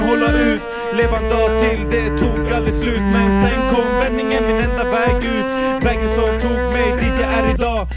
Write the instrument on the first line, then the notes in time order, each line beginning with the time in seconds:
cello
0.00 D4
0.57 A#3
1.17 A3
1.75 D3
2.95 G3
3.49 C4
3.77 B3
4.06 A3
4.63 B3
5.23 C4
5.81 A3
6.39 B3
7.00 C4